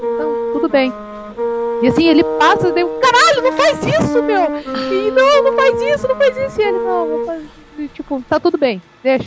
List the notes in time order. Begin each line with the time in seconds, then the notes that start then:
0.00 A#3
0.68 G#3
1.35 A#3
2.02 D#3
3.34 D#4
3.97 D4
4.64 C4
5.31 A#3
5.96 G#3
6.62 A#3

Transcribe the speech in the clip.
então, tudo bem. E assim, ele passa, deu, caralho, não faz isso, meu! E não, não faz isso, não faz isso. E ele, não, vou fazer. E, Tipo, tá tudo bem, deixa.